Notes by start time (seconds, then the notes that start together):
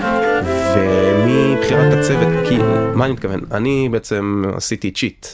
0.00 A3 C4 A4 F5
0.21 B3 D4
0.43 C4 E4 G4 E5
0.62 C5
0.84 G#3 B4 D5
1.28 A3 A4 C5
1.48 B4
1.70 D3 F4 C5
1.94 D4
2.11 E3 B3 G#4 B4
2.34 C4
2.44 D4
2.53 A2 C4 E4 A4